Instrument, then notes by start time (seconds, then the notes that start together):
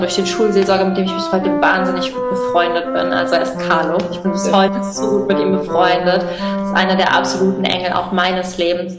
bassoon
0.00 F4
1.06 E4
1.40 D4
1.76 C4
2.11 B3
2.83 C4
3.54 F3
4.23 G3
4.94 C3
5.28 D3
5.66 E3
6.01 F3
6.38 G3
7.07 C3